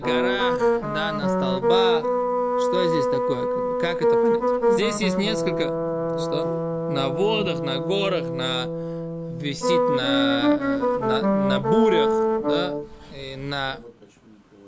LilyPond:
\new Staff \with { instrumentName = "bassoon" } { \time 4/4 \tempo 4 = 150 b,4 b8 ais8 gis4 fis4 | ais4 b2.~ | b2 ais4 b8 ais8 | gis8 fis8 e2.~ |
e1~ | e1 | b4 cis'4 d'8 cis'8 b8 a8 | g4 a2 d4 | }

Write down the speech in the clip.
горах, да, на столбах. Что здесь такое? Как, бы, как это понять? Здесь есть несколько... Что? На водах, на горах, на висит на, на, на бурях, да, и на... Приводится.